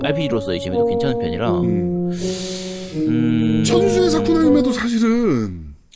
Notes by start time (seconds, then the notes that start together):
0.00 C#4
0.72 A#3
1.44 F3
2.21 F#3
2.92 D#3
3.68 A#3
4.42 B3